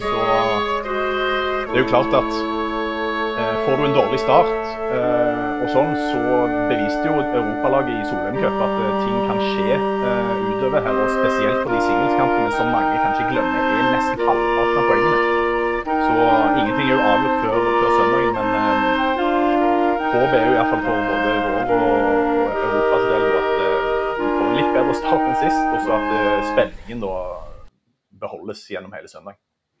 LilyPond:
<<
  \new Staff \with { instrumentName = "flute" } { \time 4/4 \tempo 4 = 72 dis''8 cis''8 dis''4 cis''2 | e''2 fis''2~ | fis''2 ais''2~ | ais''4 dis''4 f''4 g''4 |
a''4 ais''2 g''4 | a''4 ais''4 a''8. g''16 f''4 | g''4 f''2 dis''4~ | dis''4 gis''4 g''4 gis''4 | }
  \new Staff \with { instrumentName = "oboe" } { \time 4/4 cis''4 c''4 cis''2~ | cis''2 d''2~ | d''1~ | d''4 c''4 ais'2 |
c''4 d''2 ais'4 | c''4 d''4 c''4. ais'8~ | ais'4 c''4 ais'2~ | ais'2. c''4 | }
  \new Staff \with { instrumentName = "clarinet" } { \time 4/4 gis'4 fis'4 e'2 | a'1~ | a'2 g'2~ | g'2 f'4 dis'4~ |
dis'4 f'2 dis'4~ | dis'4 f'4 dis'4 f'4 | dis'2 d'4 g'4~ | g'4 f'4 dis'2 | }
  \new Staff \with { instrumentName = "bassoon" } { \time 4/4 gis2 a2~ | a2 d'2~ | d'2 g2~ | g4 c'4 d'4 dis'4 |
c'4 ais2 dis'8 d'8 | c'4 ais4 c'4 d'4 | dis'4 gis4 ais4 dis4~ | dis4 d'4 dis'4 gis4 | }
>>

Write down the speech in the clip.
Så det er jo klart at får du en dårlig start, eh, og sånn, så beviste jo Europalaget i Solheim Cup at eh, ting kan skje utover her. Og spesielt på de singelskampene som mange kanskje glemmer er nesten halvparten av poengene. Så ingenting er jo avgjort før, før søndagen, men um, håpet er jo iallfall for både vår og, og Europas del da, at uh, de får en litt bedre start enn sist, og så at uh, spenningen da beholdes gjennom hele søndag.